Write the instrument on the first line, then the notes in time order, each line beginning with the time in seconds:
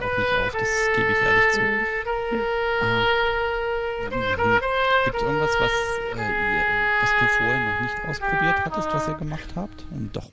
oboe
0.00 B4
0.53 A4
2.05 A#4
4.10 C5
4.37 A#4
4.61 C5
5.13 A#4
6.17 G#4
8.20 G4
8.69 D#4